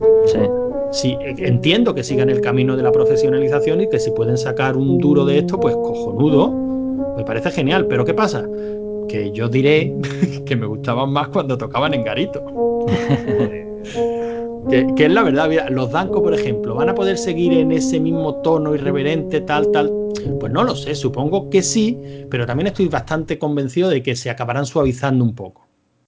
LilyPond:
\new Staff \with { instrumentName = "tuba" } { \time 4/4 \tempo 4 = 86 a8 b8 cis'4 fis4 gis4 | a2. f4 | ais4 c'4 cis'4 gis4~ | gis2 cis2~ |
cis4 cis'4 ais4 gis4 | ais4 c'4 cis'4 gis4 | ais4 c'4 cis'4 fis4 | gis4 cis2. | }